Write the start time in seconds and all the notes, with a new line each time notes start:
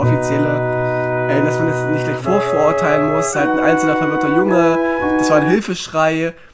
0.00 B2 D#4 F#4 B4
2.23 C#4 G#4 C#5 E5
3.32 D#4 F#4 B4 F#5
4.44 E4 G#5
5.00 D#4 F#4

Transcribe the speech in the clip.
offizielle, äh, dass man das nicht gleich vorverurteilen muss, halt ein einzelner verwirrter Junge, das war ein Hilfeschrei,